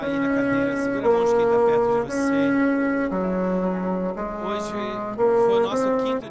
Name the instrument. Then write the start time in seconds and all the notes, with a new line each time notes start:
bassoon
0.00 C#4
1.03 A#3
2.06 C#4
3.10 F#3
4.15 G#3
5.16 A#3
5.69 C4